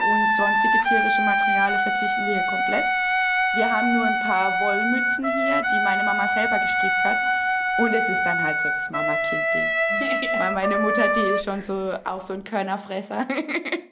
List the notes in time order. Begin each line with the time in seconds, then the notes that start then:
0.00 A5
0.84 G5
1.67 F#5
5.22 E5
5.62 F#5
8.92 E5
10.62 D5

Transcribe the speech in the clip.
und sonstige tierische Materialien verzichten wir hier komplett. Wir haben nur ein paar Wollmützen hier, die meine Mama selber gestrickt hat. Oh, und es ist dann halt so das Mama-Kind-Ding. ja. Weil meine Mutter, die ist schon so auch so ein Körnerfresser.